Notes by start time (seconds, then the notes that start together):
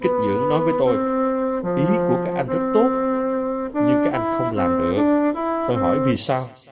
0.00 B3
0.84 C4
1.62 F3
2.46 C4
3.74 D4
4.12 E4
4.54 C4
4.94 D4
5.34 E4
5.73 C4